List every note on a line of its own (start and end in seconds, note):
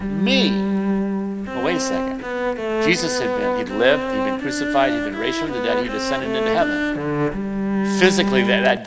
0.00 1.45 G3
1.46 2.19 C4
2.22 2.56 B3
2.56 2.93 A3
2.94 3.67 B3
3.69 4.39 C4
4.39 5.12 D4
5.13 5.48 E4
5.48 5.85 B3
5.87 6.23 C4
6.23 6.59 A3
6.59 6.95 D4
6.95 7.32 D3
7.32 8.77 G3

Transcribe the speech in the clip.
me? Well, wait a second. Jesus had been, he'd lived, he'd been crucified, he'd been raised from the dead, he'd ascended into heaven. Physically, that, that